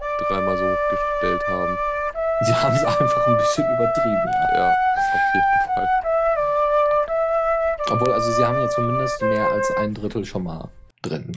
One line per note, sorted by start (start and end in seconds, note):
0.00 2.12 D5
2.14 2.84 E5
2.84 3.55 D5
3.56 4.26 E5
4.26 4.95 F#5
4.95 5.66 G5
5.66 6.02 F#5
6.03 6.35 E5
6.35 7.06 D5
7.07 7.77 E5
7.78 9.19 D5
9.20 9.90 C5